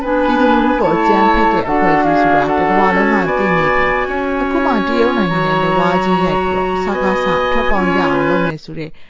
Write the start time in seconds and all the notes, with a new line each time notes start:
0.00 B3 D4 B4 G#5
0.81 A3 E4 C#5 A5
1.63 D4 F#4 A4 F#5
2.04 G#4 F5
2.46 A4 F#5
2.86 C#4 G#5
3.25 B3 D5
4.07 C#4 C#5
4.87 F4
5.28 F#3 F#4 A#5
6.90 B3 D#5 G#5
7.73 C#4 F4 C#5
8.12 B4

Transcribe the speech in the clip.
ပြည်သူလူထုကိုအကြမ်းဖက်တဲ့အဖွဲ့အစည်းဆိုတာတကမ္ဘာလုံးကသိနေပြီအခုမှတရုတ်နိုင်ငံနဲ့လက်ဝါးချင်းရိုက်ပြီးတော့စကားစထွက်ပေါက်ရအောင်လုပ်မယ်ဆိုတဲ့